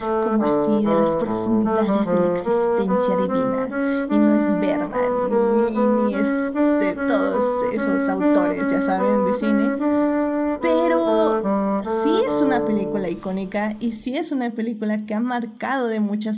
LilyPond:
\new Staff \with { instrumentName = "bassoon" } { \time 4/4 \tempo 4 = 147 a4 d4 e4 a,4 | a8 g8 f4 ais4 b4 | c'4 cis'4 d'2 | b4 ais4 b4 cis'4 |
d'4 cis'4 b4 cis'4 | d'4 cis'4 b4 cis'4 | d'2 b4 a4 | g4 a4 d2 | }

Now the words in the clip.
como así de las profundidades de la existencia divina, y no es Berman, ni, ni es de todos esos autores, ya saben, de cine, pero sí es una película icónica y sí es una película que ha marcado de muchas